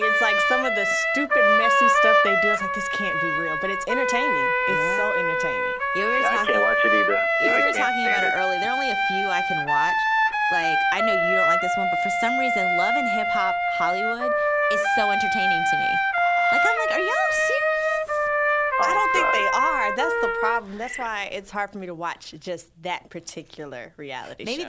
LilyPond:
\new Staff \with { instrumentName = "trumpet" } { \time 4/4 \tempo 4 = 93 d''4 e''4 d''8 cis''8 d''8 e''8 | cis''2 b'2~ | b'4 cis''4 d''4 e''4 | fis''4 g''2 a''4 |
gis''8 g''8 e''4 f''2~ | f''2 d''4 g''4~ | g''4 f''4 dis''2 | d''4 c''2 ais'4 | }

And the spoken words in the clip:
It's like some of the stupid, messy stuff they do. It's like this can't be real, but it's entertaining. It's Yeah. so entertaining. You were I talking. can't watch it either. you were talking about stand it earlier. There are only a few I can watch. Like I know you don't like this one, but for some reason, Love and Hip Hop Hollywood is so entertaining to me. Like I'm like, are y'all serious? I don't think they are. That's the problem. That's why it's hard for me to watch just that particular reality Maybe show.